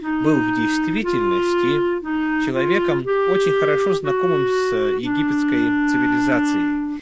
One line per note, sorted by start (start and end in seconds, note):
0.00 1.00 D#4
1.02 2.01 F4
2.01 2.51 D#4
2.51 3.01 F4
3.04 4.01 G4
4.01 5.01 F#4
5.02 7.00 D4